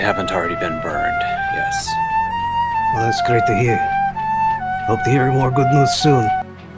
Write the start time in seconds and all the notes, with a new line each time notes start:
0.02 E5
0.91 F5
1.36 G5
1.85 A5
2.30 A#5
2.74 A5
2.96 G5
3.17 F5
3.66 G5
4.15 A5
4.58 F#5
5.50 F5
5.98 F#5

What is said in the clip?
haven't already been burned, yes. Well, that's great to hear. Hope to hear more good news soon.